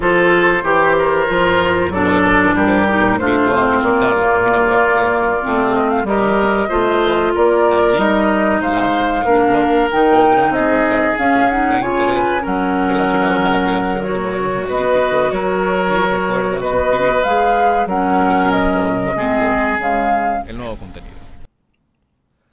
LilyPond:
<<
  \new Staff \with { instrumentName = "flute" } { \time 4/4 \tempo 4 = 94 c''2. d''4 | ais'4 c''4 d''2~ | d''4 dis''16 f''16 dis''2 d''8~ | d''8 dis''4 f''2 g''8~ |
g''8 dis''4 f''8 fis''8 gis''4 fis''8~ | fis''2 cis''4 dis''4 | cis''2 dis''4 f''4 | fis''4 dis''2 f''4 | }
  \new Staff \with { instrumentName = "oboe" } { \time 4/4 a'4 g'8 ais'4. a'4 | g'4 f'2.~ | f'4. ais'4 c''4 ais'8~ | ais'4. c''4 ais'4.~ |
ais'8 gis'2 cis''8 b'8 ais'8~ | ais'2. b'4 | ais'2 b'2 | ais'2 gis'2 | }
  \new Staff \with { instrumentName = "clarinet" } { \time 4/4 f'4 g'4 f'4 d'4~ | d'8 dis'8 d'8 c'4 ais4.~ | ais8 c'4 g'4 f'4.~ | f'8 dis'2 d'4 dis'8~ |
dis'4. cis'8 dis'8 f'4 cis'8~ | cis'2 fis'2~ | fis'2. gis'4 | cis'2 c'4 gis4 | }
  \new Staff \with { instrumentName = "bassoon" } { \time 4/4 f4 e4 f4 fis4 | g4 a4 ais2~ | ais8 a4 g4 a4 ais8~ | ais8 g4 gis4 ais4 dis8~ |
dis8 c'4 cis'4 cis4 fis8~ | fis2. b4 | fis2 b4 gis4 | fis2 gis4 cis4 | }
>>